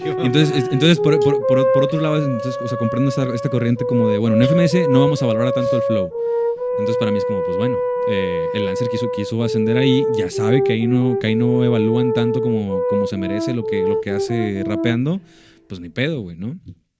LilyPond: \new Staff \with { instrumentName = "horn" } { \time 4/4 \tempo 4 = 128 fis'2 gis'4 c''4 | cis''1 | b'4 cis''4 b'4 cis''4~ | cis''4 ais'4 b'2~ |
b'1 | a'2 g'4 fis'8 g'8 | a'2. b'4 | e'4 a'4 g'8 f'8 e'4 | }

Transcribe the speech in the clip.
entonces, entonces por, por- por- por otro lado, entonces, o sea, comprendo esta, esta corriente como de, bueno, en FMS no vamos a valorar tanto el flow. Entonces, para mí es como, pues bueno, eh, el Lancer quiso, quiso ascender ahí, ya sabe que ahí no, que ahí no evalúan tanto como, como se merece lo que, lo que hace rapeando, pues ni pedo, güey, ¿no?